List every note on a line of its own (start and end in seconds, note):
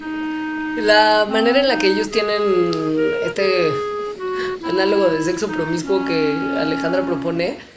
0.00 1.23 D#4
1.26 1.66 C4
1.66 2.07 D#4
2.09 2.92 G#4
2.93 3.35 A#4
3.35 4.16 G#4
4.16 4.57 F#4
4.60 5.43 E4
5.45 5.82 D#4
5.82 7.48 C#4